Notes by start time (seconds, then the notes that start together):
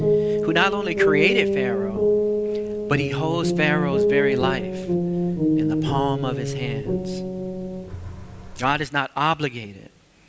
0.00 G#3
0.96 G3
1.94 G#3
2.92 C#3
3.42 F3
3.91 G#3
4.40 F#3
4.87 F3
5.36 D#3
5.87 C#3
6.86 F#3